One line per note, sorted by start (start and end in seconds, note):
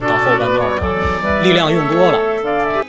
0.00 0.19 D4
0.00 0.80 F#4
0.00 0.40 A4
0.00 1.21 D5
0.20 0.40 C#4
0.40 0.80 B3
0.40 0.60 B4
0.60 0.80 C#5
0.80 1.21 F#3
0.80 1.20 A4
0.80 1.59 D5
1.21 1.61 G3
1.21 1.63 B4
1.21 2.44 E5
1.59 2.42 A3
1.59 2.74 A4
1.59 2.41 C#5
2.42 2.82 D3
2.42 2.83 D5
2.42 2.64 F5
2.64 2.83 E5
2.74 2.83 G4